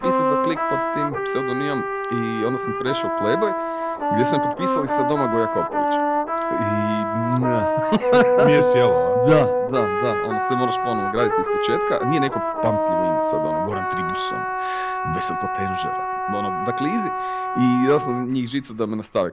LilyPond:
\new Staff \with { instrumentName = "trombone" } { \time 4/4 \tempo 4 = 105 c'4 e'4 g'2~ | g'4 e'2 d'4 | c'8 d'8 e'4 d'4 e'4~ | e'4 dis'4 b2~ |
b4 gis'4 fis'4. gis'16 a'16 | gis'4 fis'8 e'8 dis'2 | fis'1~ | fis'1 | }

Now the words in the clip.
pisati za klik pod tim pseudonimom i onda sam prešao u Playboy gdje su me potpisali sa Domagoj Jakopović. I... Nije sjelo, a? Da, da, da, ono, sve moraš ponovo graditi iz početka, nije neko pamtljivo ime sad, ono, Goran Tribuson, Veselko Tenžera, ono, dakle, easy. I ja sam njih žicu da me nastave